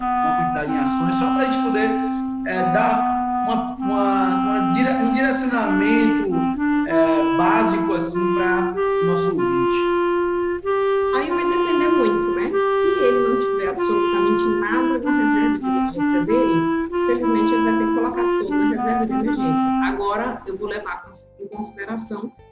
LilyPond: \new Staff \with { instrumentName = "clarinet" } { \time 4/4 \tempo 4 = 96 b4 c'2. | b2 c'2~ | c'4 d'4 c'8 d'8 e'4~ | e'4 f'4 g'4 f'4~ |
f'4 g'4 f'2 | g'2 f'4. e'8 | d'4 c'8 d'8 e'4 f'8 e'8~ | e'4 f'8 d'8 b8 c'16 d'16 c'4 | }